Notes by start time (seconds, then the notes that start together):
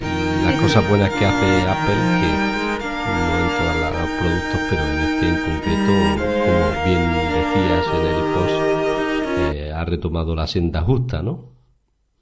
0.00 D#3 D#4 A#4 G5
1.09 A#2 D4 F5
1.66 D#3 D#4 G5
1.95 F3
2.25 G3
2.53 G#3
2.79 A#3 D4 F5
3.93 D#4 G5
5.62 G3 A#5
6.16 G#3 C5 F5
6.73 A#3 A#4
7.28 D4
7.85 D#3 G4 D#5
8.96 D#4
9.23 C#4 F4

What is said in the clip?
las Sí, cosas sí. buenas que hace Apple, que no en todos los productos, pero en este en concreto, como bien decías en el post, eh, ha retomado la senda justa, ¿no?